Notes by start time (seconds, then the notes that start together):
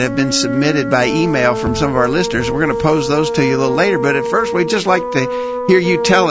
0.00 C#4
0.98 A3
1.92 A#3
4.84 B3
5.81 A#3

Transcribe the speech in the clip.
have been submitted by email from some of our listeners. We're going to pose those to you a little later, but at first, we'd just like to hear you tell